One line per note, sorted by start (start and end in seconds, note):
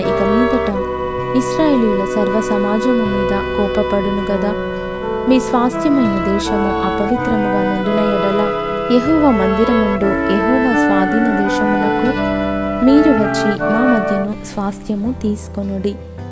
0.00 0.70 A#3
0.00 0.72 G4
0.00 0.73 C#5
0.00 0.71 E5
0.70 4.27 B3
0.70 5.69 F#4
0.70 6.44 B4
0.70 5.71 D#5
4.27 4.99 F#3
5.00 5.71 A3
5.69 6.43 G#3
5.69 7.12 E4
5.69 6.43 E5
6.43 7.13 A3
6.43 7.12 C#5
6.43 7.83 F#5
7.12 7.84 B3
7.12 7.83 D#4
7.12 9.27 B4
7.83 9.27 E3
7.83 9.26 G#4
7.83 10.68 E5
9.27 9.61 A3
9.27 9.98 A4
9.27 9.99 C#5
9.61 9.97 B3
9.98 10.35 C#4
9.98 10.69 E4
9.98 11.43 A4
10.37 10.70 A3
10.69 12.83 D4
10.69 11.06 D4
10.69 12.14 F#5
11.06 11.42 C#4
11.43 11.78 B3
11.43 12.85 B4
11.78 12.14 A3
12.14 12.84 G3
12.14 13.58 E5
12.84 13.56 A3
12.84 13.55 C#4
12.84 13.21 A4
13.22 13.57 G4
13.56 14.27 D3
13.56 14.28 A3
13.56 14.29 F#4
13.56 14.29 D5